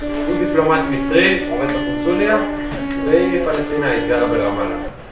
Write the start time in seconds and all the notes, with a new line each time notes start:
0.00 D4
0.70 C#4
1.39 D4
2.77 C#4
3.50 D4